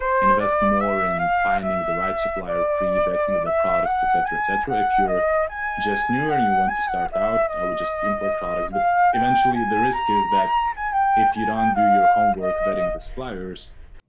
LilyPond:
\new Staff \with { instrumentName = "flute" } { \time 4/4 \tempo 4 = 148 c''4 d''4 e''4 f''4 | e''2 d''2~ | d''8 e''4 fis''4 gis''4 fis''8~ | fis''8 dis''4 gis''2 fis''8~ |
fis''8 gis''8 fis''8 e''4 dis''4.~ | dis''4. f''4 g''4 gis''8~ | gis''8 ais''2 gis''8 g''4 | gis''8 g''8 f''4. dis''4. | }